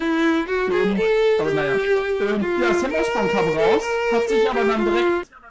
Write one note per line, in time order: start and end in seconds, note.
0.00 0.47 E4
0.47 0.70 F#4
0.71 0.95 G#4
0.97 1.44 A4
1.44 2.39 G4
2.40 2.88 F4
2.89 3.58 A#4
3.58 3.80 A4
3.80 4.27 A#4
4.27 4.51 A4
4.52 4.76 G4
4.77 5.23 F4